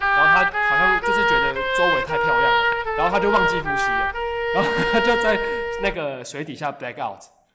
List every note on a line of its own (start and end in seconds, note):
0.00 0.51 G4
0.52 1.02 G#4
1.02 1.53 A#4
1.54 2.06 C5
2.08 2.85 A#4
2.85 3.11 A4
3.11 3.63 A#4
3.64 4.13 G4
4.13 5.94 A#4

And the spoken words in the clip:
然后他好像就是觉得周围太漂亮了，然后他就忘记呼吸了，然后他就在 那个水底下 black out，